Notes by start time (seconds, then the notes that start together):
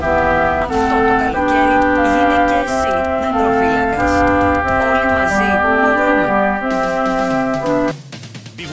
0.00 E3 B3 G4 E5
0.67 A3 C4 A4 F#5
1.32 B3 D4 G4 G5
1.97 F5
2.65 C4 E5
3.32 A3 A4 F5
3.95 B3 D4 G4
4.62 C4 E5
5.29 G3 B3 D5
5.61 A3 C4
5.94 B3 D4
6.25 G3 B3
6.59 C4 E5
7.60 B3 D4